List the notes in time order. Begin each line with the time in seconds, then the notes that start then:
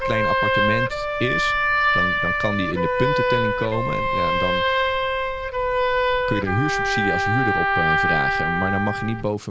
0.00 C5
0.90 D5
2.75 B4
3.70 C5
5.52 B4
6.44 G4